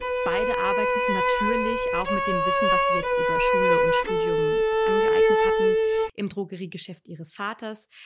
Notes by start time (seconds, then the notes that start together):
0.00 B4
2.04 C#5
3.02 B4
4.06 A4